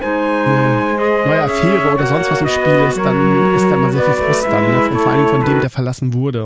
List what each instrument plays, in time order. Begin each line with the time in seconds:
0.00 cello G#3, clarinet D#4, saxophone C5, trumpet G#5
0.95 clarinet G#4, trumpet D#5
1.45 cello C#4, saxophone C#5, trumpet E5
1.97 cello A#3, clarinet F#4, trumpet F#5
2.44 cello B3, saxophone B4, trumpet D#5
2.95 cello F#3, saxophone A#4, trumpet C#5
3.93 cello B3, saxophone B4, trumpet D5
4.19 cello A3
4.41 cello G#3, clarinet E4, trumpet E5
4.91 cello A3, saxophone A4, trumpet C#5
5.42 cello D#3, clarinet F#4, trumpet B4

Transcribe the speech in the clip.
eine neue Affäre oder sonst was im Spiel ist, dann ist da immer sehr viel Frust dann, ne? Von, vor allen Dingen von dem, der verlassen wurde.